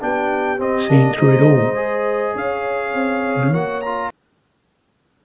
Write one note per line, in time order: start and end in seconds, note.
0.00 0.59 B3
0.00 0.58 D4
0.00 1.18 G4
0.00 0.60 G5
0.58 0.87 C4
0.58 0.88 C4
0.58 2.37 D#5
0.87 1.15 A#3
0.87 1.16 D4
1.15 2.33 G#3
1.15 1.75 D#4
1.15 2.33 C5
1.75 3.51 G#4
2.33 2.94 C#4
2.33 4.10 C#5
2.33 3.54 F5
2.94 3.52 C4
3.52 4.10 A#3
3.52 3.82 F#4
3.52 3.81 F#5
3.81 4.10 F4
3.81 4.10 A#5